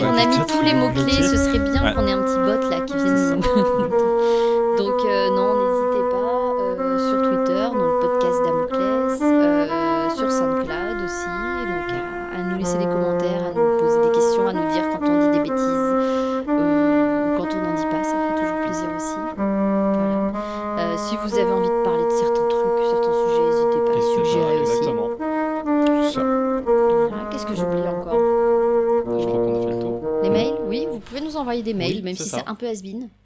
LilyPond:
\new Staff \with { instrumentName = "bassoon" } { \time 4/4 \tempo 4 = 62 e'8 dis'8 cis'4 c'4 cis'8 b8 | ais4 b2 c'4 | b4 c'8 d'8 e'8 c'8 f'4~ | f'4 f4 ais4 dis'8 d'8 |
c'4 d'4 dis'2 | g4 gis4 ais2~ | ais2 dis'8 d'8 c'8 ais8 | gis8 f8 ais4 ais,4 dis4 | }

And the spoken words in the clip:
ouais. on a mis tous les mots-clés, ce serait bien Ouais. qu'on ait un petit bot là qui vienne nous... donc euh, non, n'hésitez pas, euh, sur Twitter, donc podcast Damoclès, euh, sur SoundCloud aussi, donc Mhm. à, à nous laisser des commentaires, à nous poser des questions, à nous dire quand on dit des bêtises, euh, ou quand on n'en dit pas, ça fait toujours plaisir aussi. Voilà. Euh, si vous avez envie de parler de certains trucs, certains sujets, n'hésitez pas à N'hésitez pas, suggérer aussi. Exactement. Ça. Voilà. Qu'est-ce que j'oublie encore? Je crois qu'on a fait le tour. Les mails? Oui, vous pouvez nous envoyer des mails, Oui, même si c'est un peu has-been.